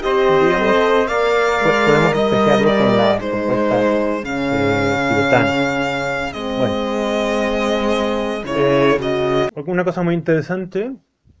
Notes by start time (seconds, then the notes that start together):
0.00 C4 G4 C5 D#5
0.57 A4
1.07 A#3 A#4 D5 F5
1.59 G#3
2.12 G3 D#5
2.66 D5
3.18 G#3 D#4 G#4 C5
4.23 C#3 C#4 F5
6.32 G#3 C4 D#5
8.43 C#3 E4 C#5
8.97 F#4 D#5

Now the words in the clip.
digamos, podemos espejearlo con la propuesta eh, tibetana. Bueno, eh, una cosa muy interesante